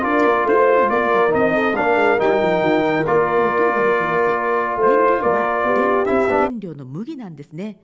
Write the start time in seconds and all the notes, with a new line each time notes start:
0.00 D4 F4 A#4 D5
0.25 A#3
0.44 A3 C5
0.89 A#3 A#4 D5
1.29 C4 D#4 D#5
1.54 A4
1.74 A#3 D4 A#4 F5
1.95 G#3
2.18 G3 D#4 G5
2.41 F3
2.61 D#3
3.06 A#3 F4 D5
4.76 A3 C5
5.21 A#3 A#4 D5
5.63 B3 G4
6.05 C4 E4 E5
6.27 B3 D4